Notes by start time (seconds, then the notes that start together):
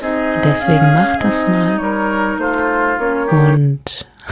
0.00 C4 D#4 G#4 D#5
0.60 C#4 F5
1.18 C4 D#4 D#5
1.78 G3 A#4 C#5
2.37 A3 F4 C5
2.98 A#3 C#4 C#5
3.26 D#4 G4